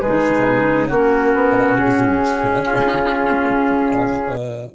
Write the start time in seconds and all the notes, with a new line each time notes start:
0.00 G#3 D#4 G#4 B4
0.88 A#3 C#4 F#4 A#4
1.34 B3
1.78 C#4 G#4
2.64 F4